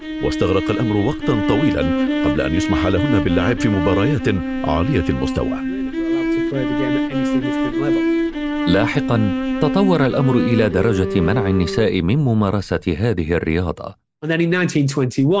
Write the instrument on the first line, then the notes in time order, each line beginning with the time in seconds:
viola
0.00 D#4
1.21 D4
1.77 C4
2.07 D4
2.37 D#4
2.95 D4
3.26 C4
3.57 D4
4.18 C4
5.92 E4
6.55 D4
7.10 C4
7.42 D4
7.71 E4
8.34 D4
8.91 C4
10.10 B3
10.71 G3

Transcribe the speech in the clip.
واستغرق الأمر وقتا طويلا قبل أن يسمح لهن باللعب في مباريات عالية المستوى. لاحقا تطور الأمر إلى درجة منع النساء من ممارسة هذه الرياضة.